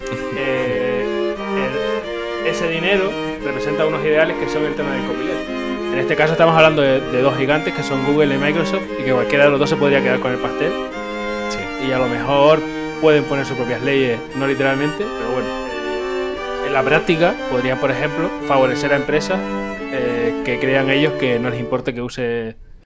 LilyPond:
<<
  \new Staff \with { instrumentName = "violin" } { \time 4/4 \tempo 4 = 88 c''4. d''8 dis''4 d''4 | dis''4 c''4 ais'4 dis''4~ | dis''4 d''4 dis''4 f''4 | dis''8 cis''8 c''4 ais'4 dis''4 |
f''2 g''2~ | g''4 ais''4 a''2 | g''2. fis''4 | e''2 d''2 | }
  \new Staff \with { instrumentName = "violin" } { \time 4/4 g'4 gis'4 ais'8 c''8 f'4 | ais'4 gis'8. g'16 f'4 ais'8 g'8 | f'8 gis'4 g'16 f'16 g'4 ais'4~ | ais'4 gis'4 ais'8 gis'8 g'4 |
c''4 ais'2.~ | ais'2 dis''4 d''4~ | d''8. c''16 d''8 c''8 b'4 a'4 | b'4 a'2. | }
  \new Staff \with { instrumentName = "viola" } { \time 4/4 dis'4. f'8 g'8 a'8 ais'4 | dis'2 d'4 dis'4 | c'8 f8 ais2 cis'4 | dis'1~ |
dis'4 d'4 dis'4 ais4~ | ais4 g'2 fis'4 | g'4 d'2.~ | d'4 cis'4 fis'2 | }
  \new Staff \with { instrumentName = "cello" } { \time 4/4 c'8 ais8 gis4 g8 gis8 ais8 gis8 | g8 dis8 gis4. ais16 gis16 g8 c'8 | gis4 ais8 ais,8 dis4 ais8 gis8 | g4 gis4 g4 c'4 |
gis4 ais4 dis2~ | dis4 dis'8 d'8 c'4 d'8 c'8 | b8 a8 b8 c'8 d'4 d4 | g4 a4 d2 | }
>>